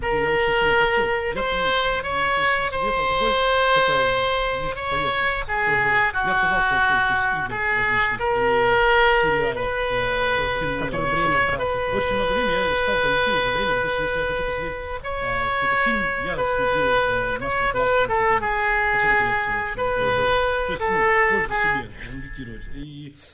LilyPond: \new Staff \with { instrumentName = "oboe" } { \time 4/4 \tempo 4 = 88 ais'2 c''4 cis''4 | c''2. cis''4 | gis'4 fis'2 gis'4 | ais'2 b'2 |
cis''4 b'2.~ | b'2 cis''2 | b'4. cis''8 b'8 a'8 gis'4~ | gis'4 b'4. a'4 gis'8 | }